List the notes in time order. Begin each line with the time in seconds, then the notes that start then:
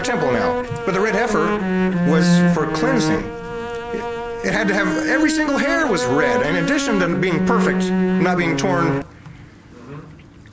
0.00 B3
0.64 A#3
1.28 G#3
1.60 F#3
1.93 F3
2.57 D#3
3.19 A#3
4.52 D#4
5.48 C#4
5.82 B3
6.45 C#4
7.10 F#3
8.40 C#3